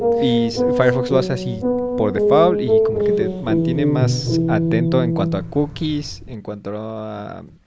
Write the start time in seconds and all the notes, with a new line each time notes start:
0.00 A#3
0.56 B3
1.09 F#3
1.61 B3
2.14 G#3
2.67 A3
2.93 G#3
3.17 F#3
3.48 E3
3.74 D3
3.99 B2
4.28 E3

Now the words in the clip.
Y Firefox lo hace así por default y como que te mantiene más atento en cuanto a cookies, en cuanto a,